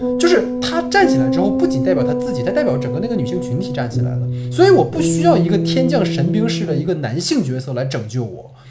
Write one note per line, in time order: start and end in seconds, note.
0.00 0.98 B3
1.01 1.95 C4
1.95 3.92 B3
3.93 4.92 B2
4.95 6.89 E3